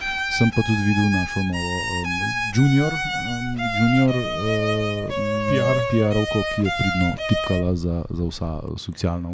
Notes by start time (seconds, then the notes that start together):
0.00 G5
0.52 G#5
1.52 A#5
2.04 G#5
2.53 F#5
3.58 F5
4.07 D#5
5.09 C#5
6.10 D#5
6.64 F5
7.17 D#5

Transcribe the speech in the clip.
Sem pa tudi videl našo novo um, junior, um, junior um, PR. PR-ovko, ki je pridno tipkala za, za vsa socialna